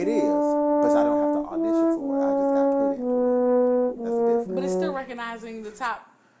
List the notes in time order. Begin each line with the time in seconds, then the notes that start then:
0.00 D4
1.51 E4
1.98 C#4
2.96 B3
3.96 A#3
4.45 F#3